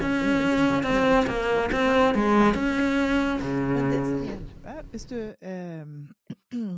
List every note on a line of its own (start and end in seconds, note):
0.00 0.83 C#4
0.83 1.25 C4
1.27 1.69 A#3
1.71 2.14 C4
2.14 2.54 G#3
2.54 3.39 C#4
3.41 4.26 C#3